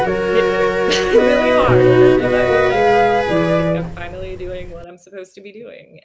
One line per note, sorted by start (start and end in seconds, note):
0.00 1.12 F#3
0.00 1.61 F#4
0.00 1.12 A#4
0.00 1.13 C#5
1.12 1.65 B3
1.12 1.66 B4
1.12 1.65 D#5
1.65 2.19 B2
1.65 2.19 D#4
1.65 2.20 F#4
1.65 2.19 B4
2.19 2.46 B3
2.19 2.72 F#4
2.19 3.84 B4
2.19 2.70 D#5
2.47 2.72 A#3
2.70 3.26 G#3
2.70 3.79 G#4
2.70 3.23 F5
3.28 3.82 E3
3.28 3.81 D5